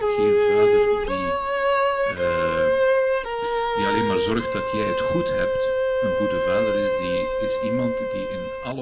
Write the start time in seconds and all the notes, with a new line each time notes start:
0.00 G#4
1.07 C#5
2.17 C5
3.24 A#4
4.38 C5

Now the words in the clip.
geen vader die, eh, die alleen maar zorgt dat jij het goed hebt. Een goede vader is, die, is iemand die in alle